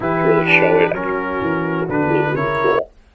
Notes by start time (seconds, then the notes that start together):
0.00 E3 E4 G4 B4
0.46 D4
0.92 F#3 C#4 F#4 A#4
1.40 E3
1.88 D3 D4 B4
2.34 C#3 E4 A#4 C#5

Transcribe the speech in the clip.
to really show it. I think it would look really really cool.